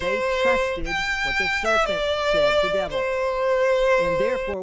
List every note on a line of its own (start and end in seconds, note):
0.00 0.81 C5
0.85 1.64 G5
1.64 1.85 E5
1.85 2.88 D5
2.90 4.54 C5